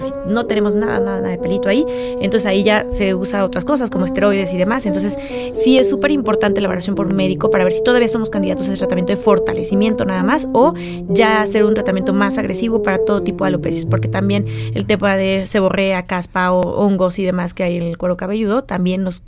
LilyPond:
\new Staff \with { instrumentName = "tuba" } { \time 4/4 \tempo 4 = 130 cis'4 gis4 ais4 b4~ | b1~ | b8 c'4 cis'4 d'8 cis'8 b8 | a8 g4 a8 g8 fis8 e8 d8 |
a2 d'8 c'8 b4 | a4 b4 c'4 f4 | g4 a8 b8 c'4 fis8 gis8 | a8 f8 d8 e8 a,2 | }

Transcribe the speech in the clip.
Así no tenemos nada, nada, nada de pelito ahí. Entonces ahí ya se usa otras cosas como esteroides y demás. Entonces sí es súper importante la evaluación por un médico para ver si todavía somos candidatos a ese tratamiento de fortalecimiento nada más o ya hacer un tratamiento más agresivo para todo tipo de alopecias, porque también el tema de seborrea, caspa o hongos y demás que hay en el cuero cabelludo también nos,